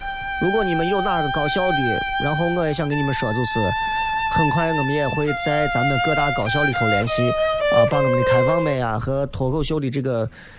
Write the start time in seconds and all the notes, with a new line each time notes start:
0.00 G5
2.89 A5
5.26 F5
6.45 G5
6.73 F5
7.06 D#5
7.60 D5
7.91 C5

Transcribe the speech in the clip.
如果你们有哪个高校的，然后我也想跟你们说，就是。很快，我们也会在咱们各大高校里头联系啊，把我们的开放麦啊和脱口秀的这个